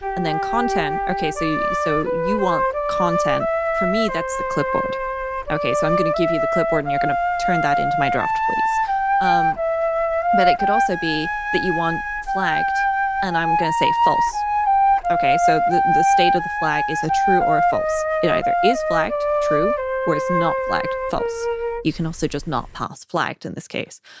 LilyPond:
\new Staff \with { instrumentName = "flute" } { \time 4/4 \tempo 4 = 88 g'2 d''4 b'8 c''8 | d''4 e''4 c''2 | d''4 e''4 f''2 | a''4 g''4 e''4 f''8 g''8 |
gis''2 g''4. gis''8 | ais''4 gis''8 g''8 f''4 g''4 | gis''4 g''8 f''8 dis''4 f''8 dis''8 | d''4 c''2 ais'4 | }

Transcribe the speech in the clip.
And then content. Okay, so you, so you want content. For me, that's the clipboard. Okay, so I'm going to give you the clipboard and you're going to turn that into my draft, please. Um, but it could also be that you want flagged and I'm going to say false. Okay, so the, the state of the flag is a true or a false. It either is flagged, true, or it's not flagged, false. You can also just not pass flagged in this case.